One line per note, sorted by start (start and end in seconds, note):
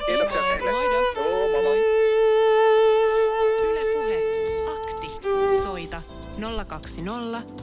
0.00 0.29 D5
0.29 0.58 C#5
0.60 1.14 B4
1.14 5.18 A4
5.23 5.80 G4